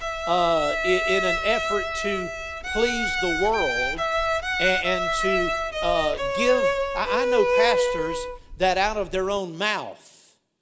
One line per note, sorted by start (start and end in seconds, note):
0.00 2.63 E5
2.63 3.51 F#5
3.52 3.96 G5
3.97 4.42 E5
4.42 4.83 F#5
4.83 5.71 E5
5.71 6.15 D#5
6.17 7.04 C#5
7.04 8.37 B4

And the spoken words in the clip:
uh, in, an effort to please the world and, and to uh, give, I, I know pastors that out of their own mouth,